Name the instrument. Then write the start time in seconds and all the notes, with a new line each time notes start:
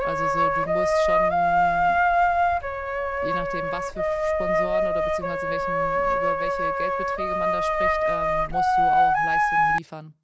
flute
0.00 C#5
0.65 D#5
1.29 F5
2.61 C#5
3.95 D#5
5.21 C#5
7.17 D#5
8.51 F#5
9.14 G#5